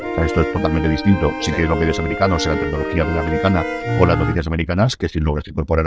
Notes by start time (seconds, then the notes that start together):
0.00 D#4 F4 A#4 F5
0.28 D4
0.55 D#4 G5
0.82 D4
1.10 C4 C5
1.39 A#3
1.62 G#3 F5
2.19 A#3 D4 A#4
2.45 G#3
2.73 G3 D#4 D#5
2.99 G#3 C5 F5
3.29 A#3 A#4
3.56 B4
3.81 A#2 D4 A#4
4.10 G#4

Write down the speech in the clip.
O sea, esto es totalmente distinto. Si sí. los medios americanos, sea la tecnología americana o las noticias americanas, que si logras incorporar